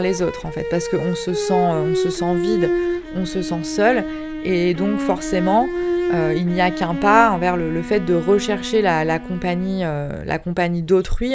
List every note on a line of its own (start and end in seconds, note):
0.00 0.21 A#4
0.22 0.43 B4
0.46 1.29 A#4
1.29 1.71 G#4
1.71 2.14 F#4
2.16 3.02 F4
3.02 4.74 D#4
4.75 5.17 C#4
5.17 5.58 D#4
5.58 6.44 F4
6.48 6.90 D#4
6.90 7.30 C#4
7.30 9.87 B3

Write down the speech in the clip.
les autres en fait. Parce qu'on se sent on se sent vide on se sent seul. Et donc forcément il n'y a qu'un pas envers le, fait de rechercher la, compagnie, la compagnie d'autrui